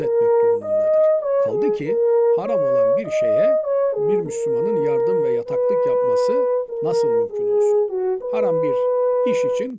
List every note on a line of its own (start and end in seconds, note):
0.00 0.61 A#4
0.61 1.22 D#5
1.22 1.48 C#5
1.48 1.79 G#4
1.84 2.42 A#4
2.42 3.02 C#5
3.04 3.63 D#5
3.63 3.93 C#5
3.93 4.23 G#4
4.25 5.45 A#4
5.45 6.67 B4
6.68 7.29 A#4
7.29 7.89 G#4
7.89 8.19 F#4
8.20 9.70 B4